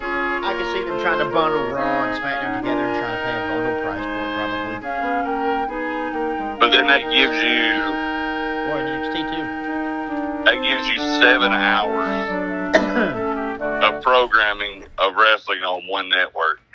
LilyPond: <<
  \new Staff \with { instrumentName = "flute" } { \time 4/4 \tempo 4 = 137 cis''2 c''4 cis''4 | dis''4 f''8 fis''8 gis''4 g''4~ | g''4 gis''2 f''4 | g''4 gis''4 g''4 f''4 |
g''1~ | g''1 | a''4 fis''4 g''4 e''4 | d''8 e''2~ e''8 d''4 | }
  \new Staff \with { instrumentName = "oboe" } { \time 4/4 gis'4 ais'4 c''4 ais'4 | gis'2 ais'2~ | ais'4 c''2 gis'4 | ais'4 gis'4 ais'2~ |
ais'1~ | ais'1 | c''4 a'4 b'4 a'4~ | a'4 b'4 a'8 g'8 fis'4 | }
  \new Staff \with { instrumentName = "clarinet" } { \time 4/4 f'1 | dis'4 cis'8 dis'8 f'4 dis'4~ | dis'2. cis'4~ | cis'4 dis'2 d'4 |
dis'1~ | dis'1~ | dis'4 d'2 cis'4 | d'2 cis'4 a4 | }
  \new Staff \with { instrumentName = "bassoon" } { \time 4/4 cis'4 ais4 a4 ais4 | c'4 cis'4 d'4 dis'4 | dis4 gis2 cis'8 b8 | ais4 b4 ais8 gis8 ais4 |
dis1~ | dis2 dis'4 d'4 | c'4 d'4 g4 a8 g8 | fis4 g4 a4 d4 | }
>>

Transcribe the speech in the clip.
I can see them trying to bundle Raw and SmackDown together and try to pay a bundle price for it, probably. But then that gives you Or in NXT too. That gives you seven hours of programming of wrestling on one network.